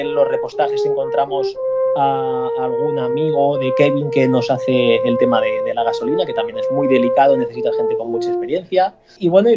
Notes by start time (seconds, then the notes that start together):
0.00 A#4
0.52 G#4
1.00 A#4
1.27 G4
1.55 C5
2.02 A#4
3.51 C5
4.02 A#4
4.52 C5
5.77 A#4
6.01 A4
6.25 A#4
6.52 C5
7.25 A#4
7.53 A4
8.03 F4